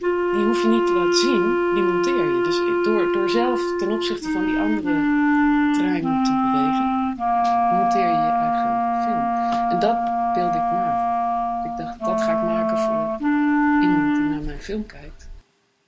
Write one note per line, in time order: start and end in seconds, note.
0.00 4.20 F4
4.21 4.81 D#4
4.82 6.01 D4
6.01 7.16 C4
7.16 11.96 A#3
11.99 13.19 A3
13.20 14.40 D4